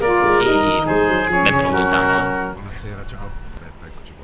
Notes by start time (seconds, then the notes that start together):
0.00 A#3 F4 A#4 D5
0.23 G#3
0.42 G3 D#4 D#5
0.63 D#3
0.85 G#3 G#4 C5
1.08 F#3
1.28 F3 C#4 C#5
1.47 C#3
1.70 F#3 F#4 A#4